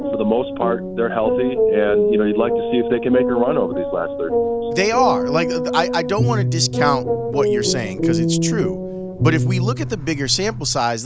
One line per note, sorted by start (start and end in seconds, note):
0.00 0.60 C#4
0.60 1.21 F#3
1.24 1.55 B3
1.55 1.85 A3
1.86 2.47 G#3
2.47 3.08 A#3
3.10 3.71 B3
3.71 4.29 C#4
4.29 4.90 A#3
4.93 6.15 B3
6.17 6.73 B2
6.73 7.04 B3
7.06 7.32 A#3
7.32 7.63 G#3
7.65 7.96 F#3
7.98 8.58 E3
8.58 9.19 F#3
9.19 9.80 B2